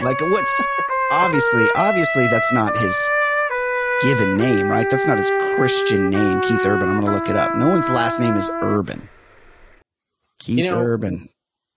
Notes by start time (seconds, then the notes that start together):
0.00 C#5
0.89 C5
1.33 A#4
1.74 E5
2.66 D5
3.49 B4
4.40 G4
6.13 F#4
7.05 E4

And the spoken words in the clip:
Like what's obviously obviously that's not his given name, right? That's not his Christian name, Keith Urban. I'm going to look it up. No one's last name is Urban. Keith you know, Urban.